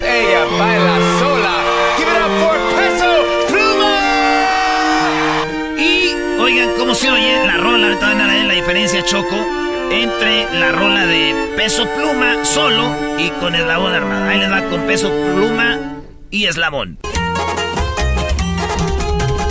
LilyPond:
<<
  \new Staff \with { instrumentName = "violin" } { \time 4/4 \tempo 4 = 120 d''4 c''2 d''4 | dis''4 f''4 d''4 dis''4 | f''4 g''2~ g''8 gis''8 | ais''2 a''4 ais''4~ |
ais''4 a''2. | g''2 a''4 fis''4~ | fis''1 | e''2 fis''2 | }
  \new Staff \with { instrumentName = "violin" } { \time 4/4 ais'4 a'2 ais'4~ | ais'4 c''4 ais'4 g'4 | ais'1~ | ais'4 d''4 c''4 ais'4 |
c''2. d''4~ | d''4 c''8 ais'8 a'2~ | a'2. b'4~ | b'4 a'2. | }
  \new Staff \with { instrumentName = "viola" } { \time 4/4 f'1 | g'4 f'2 dis'4 | d'4 dis'2. | f'2 dis'4 f'4 |
c'4 f'2.~ | f'4 e'2 d'4~ | d'1~ | d'4 cis'4 d'4 cis'4 | }
  \new Staff \with { instrumentName = "cello" } { \time 4/4 ais4 f2 ais4 | a8 g8 a4 ais4 c'4 | ais4 dis'4 dis4 dis'4 | d'4 ais4 c'4 d'4 |
e'4 f'4. e'8 d'8 c'8 | ais4 c'4 cis'4 d'4~ | d'4 d4 d'8 cis'8 b8 a8 | g4 a4 d2 | }
>>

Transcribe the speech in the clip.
Ella baila sola. Give it up for Peso Pluma. Y oigan cómo se oye la rola. Ahorita van a ver la diferencia, Choco, entre la rola de Peso Pluma solo y con eslabón armado. Ahí les va con peso pluma y eslabón.